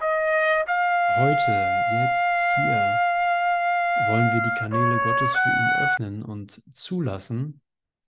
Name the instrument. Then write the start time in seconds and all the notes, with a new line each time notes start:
trumpet
0.00 D#5
0.67 F5
4.71 C#5
5.34 F#5